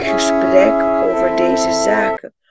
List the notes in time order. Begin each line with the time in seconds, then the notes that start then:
0.00 C#4 E4 G#4 E5
1.08 C4 A4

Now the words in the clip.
gesprek over deze zaken.